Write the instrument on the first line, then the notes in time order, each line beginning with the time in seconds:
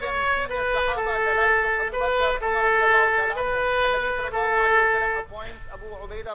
oboe
0.00 C#5
0.49 B4
0.96 A4
1.92 B4
2.40 A4
3.35 B4
4.32 A4